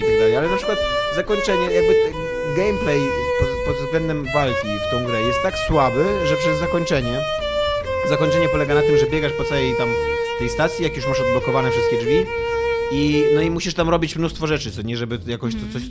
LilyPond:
\new Staff \with { instrumentName = "violin" } { \time 4/4 \tempo 4 = 142 a'4 b'8 d''4. cis''8 b'8 | a'4 b'2.~ | b'2 e''8 cis''8 dis''4 | cis''4 dis''8 c''2~ c''8~ |
c''8 dis''4 d''4 c''4.~ | c''8 a'4 ais'2~ ais'8~ | ais'2 c''4 ais'4~ | ais'8 a'8 ais'2 a'4 | }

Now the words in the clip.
i tak dalej, ale na przykład zakończenie, jakby gameplay pod, pod względem walki w tą grę jest tak słaby, że przez zakończenie Zakończenie polega na tym, że biegasz po całej tam tej stacji, jak już masz odblokowane wszystkie drzwi i no i musisz tam robić mnóstwo rzeczy, co nie, żeby jakoś to, coś z